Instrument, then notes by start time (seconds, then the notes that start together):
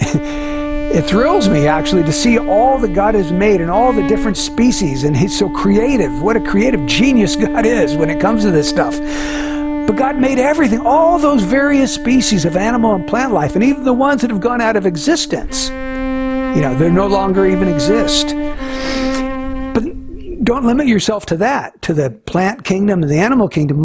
viola
0.03 D4
3.71 C#4
4.36 D4
15.47 C4
17.34 D4
18.56 C4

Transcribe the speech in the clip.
it thrills me actually to see all that God has made and all the different species. And He's so creative. What a creative genius God is when it comes to this stuff. But God made everything, all those various species of animal and plant life, and even the ones that have gone out of existence. You know, they no longer even exist. But don't limit yourself to that, to the plant kingdom and the animal kingdom.